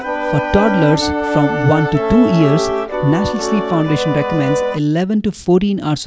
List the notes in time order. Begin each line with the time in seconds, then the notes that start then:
0.00 B3 D4 B4 G5
0.52 C#4
0.97 D4 A4 F#5
1.91 A3 C#4 E5
2.41 G4
2.88 B3 D4 F#4 D5
3.36 A3 C#4
3.84 G#3 B3 B4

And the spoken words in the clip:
For toddlers from 1 to 2 years, National Sleep Foundation recommends 11 to 14 hours